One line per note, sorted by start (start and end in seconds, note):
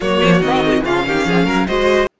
0.00 0.22 F#3
0.00 0.41 A#3
0.00 0.84 F#4
0.00 0.41 C#5
0.22 0.40 F3
0.40 0.82 D#3
0.40 0.83 C4
0.40 0.83 D#5
0.84 1.06 C#3
0.84 1.67 C#4
0.84 1.05 F4
0.84 1.66 F5
1.07 1.26 D#3
1.07 1.26 G4
1.26 1.46 F3
1.26 1.45 G#4
1.45 1.67 F#3
1.45 1.66 A#4
1.66 2.07 G#3
1.66 2.07 F#4
1.66 2.07 C5
1.66 2.07 D#5